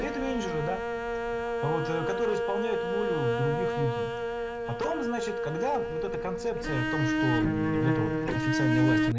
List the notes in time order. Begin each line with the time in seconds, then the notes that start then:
0.00 A#3
6.64 D#4
7.44 D#3
8.31 D#4